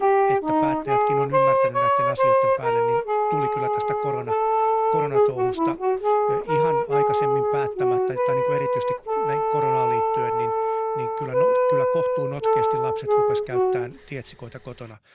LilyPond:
\new Staff \with { instrumentName = "saxophone" } { \time 4/4 \tempo 4 = 138 g'4 dis'4 gis'4 c''4 | cis''4 c''4 ais'4 gis'4~ | gis'4.~ gis'16 a'2 gis'16~ | gis'16 fis'8 e'8 fis'8 gis'4 ais'4 gis'16~ |
gis'4.~ gis'16 fis'4 b'4~ b'16~ | b'8. a'2.~ a'16~ | a'2 b'2~ | b'8 a'4. gis'4 fis'4 | }